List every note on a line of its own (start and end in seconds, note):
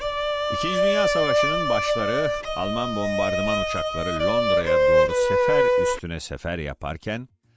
0.00 2.43 D5
2.44 4.19 D#5
4.19 4.63 D5
4.65 5.09 C5
5.09 5.97 B4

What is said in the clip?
İkinci Dünya Savaşı'nın başları Alman bombardıman uçakları Londra'ya doğru sefer üstüne sefer yaparken,